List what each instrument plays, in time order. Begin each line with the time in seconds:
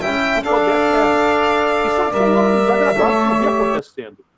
0.00 double bass C#4, trombone E4, saxophone E5, violin G5
0.42 double bass D4, trombone A4, saxophone D5, violin F5
2.11 double bass G3, trombone A#4, violin E5
2.95 double bass A3, trombone A4, saxophone C#5
3.39 trombone G4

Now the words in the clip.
único, para o poder eterno. Isso é um fenômeno desagradável que eu vi acontecendo.